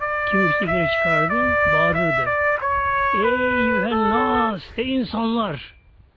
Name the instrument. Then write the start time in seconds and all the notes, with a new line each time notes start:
trumpet
0.00 D5
0.67 E5
1.29 D5
1.94 E5
2.26 D5
2.61 C#5
3.23 B4
3.90 A4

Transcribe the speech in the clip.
kimi yükseklere çıkardı, bağırırdı. Ey yühen nas, ey insanlar!